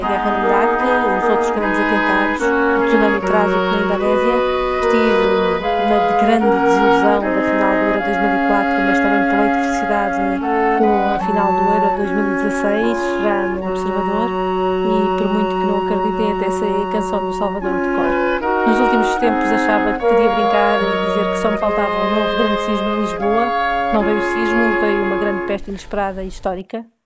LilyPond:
<<
  \new Staff \with { instrumentName = "flute" } { \time 4/4 \tempo 4 = 75 gis'2 b'4 cis''4~ | cis''4 dis''2 f''4 | fis''4 dis''4 f''2~ | f''4 fis''4 a''4 gis''4~ |
gis''4 ais''2.~ | ais''2 gis''4 fis''4~ | fis''4 f''4 dis''2~ | dis''4 f''4 cis''2 | }
  \new Staff \with { instrumentName = "oboe" } { \time 4/4 dis'2 gis'4 fis'8 gis'8 | ais'4 b'2. | ais'4 gis'2.~ | gis'4 a'8 b'8 cis''2~ |
cis''1~ | cis''2~ cis''8 b'8 ais'4 | gis'4 cis''2 c''4~ | c''4 cis''4 gis'2 | }
  \new Staff \with { instrumentName = "clarinet" } { \time 4/4 b2 dis'4 cis'4 | fis'2. gis'4 | cis'4 dis'4 cis'2~ | cis'2 fis'2 |
f'4 fis'2.~ | fis'2 f'4 fis'4 | dis'4 ais'2 gis'4~ | gis'2 f'2 | }
  \new Staff \with { instrumentName = "bassoon" } { \time 4/4 gis8 ais8 b8 ais8 gis4 ais4 | fis4 b4 ais4 gis4 | ais4 c'4 cis'2~ | cis'4 a8 gis8 fis4 cis'4 |
cis4 fis2.~ | fis2 cis'4 dis'4 | c'4 ais8 gis8 fis4 gis4~ | gis4 cis2. | }
>>